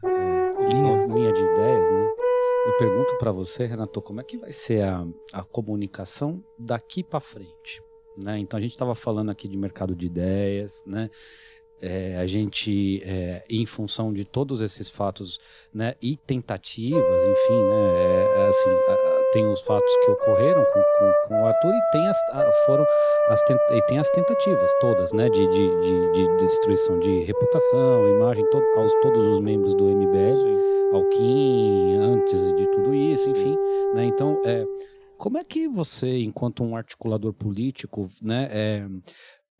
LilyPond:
\new Staff \with { instrumentName = "horn" } { \time 4/4 \tempo 4 = 55 fis'8 g'8 a'4 b'4 a'4~ | a'1~ | a'1~ | a'2.~ a'8 c''8~ |
c''2 b'8 cis''8 d''8 e''8~ | e''8 d''4. cis''4 a'4~ | a'4 b'4 a'4 g'4~ | g'1 | }